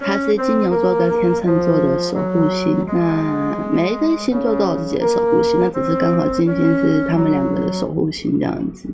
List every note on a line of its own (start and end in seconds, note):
0.00 0.34 C#4
0.37 0.70 C4
0.70 1.41 A#3
1.44 2.13 F3
2.13 2.85 F#3
2.86 4.29 G#3
4.30 4.99 C#3
4.99 5.71 A#3
5.73 6.44 C4
6.45 7.14 C#4
7.14 7.85 F#3